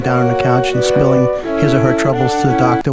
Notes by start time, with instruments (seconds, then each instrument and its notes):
0.00 double bass A#3, viola F#4, horn C#5, flute F#5
0.71 double bass B3, horn B4, flute D5
1.42 double bass C#4, viola E4, horn A4, flute E5
2.12 double bass D4, viola D4, flute F#5
2.47 double bass C#4, viola E4